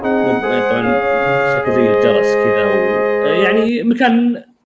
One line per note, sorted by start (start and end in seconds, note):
0.00 0.41 C4
0.00 0.42 D#4
0.00 0.41 G#4
0.00 0.82 F#5
0.41 0.81 G#3
0.41 3.68 G#4
0.41 0.82 C5
0.82 1.25 C#4
0.82 1.65 C#5
0.82 1.63 F5
1.25 1.66 C#3
1.64 3.69 G#3
1.64 3.69 C5
1.64 3.68 D#5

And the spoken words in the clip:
طبعا شكل زي الجرس كذا و يعني مكان